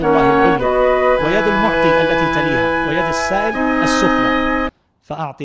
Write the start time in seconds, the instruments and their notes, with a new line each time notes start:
0.00 bassoon A#3, clarinet C#4, oboe C#5, flute F#5
0.58 bassoon B3, clarinet F#4, oboe B4, flute D#5
1.17 bassoon E3, clarinet E4, flute G#5
2.95 bassoon E4
3.52 bassoon C4, clarinet D#4, oboe D#5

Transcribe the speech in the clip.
الله العليا ويد المعطي التي تليها ويد السائل السفلى فأعطي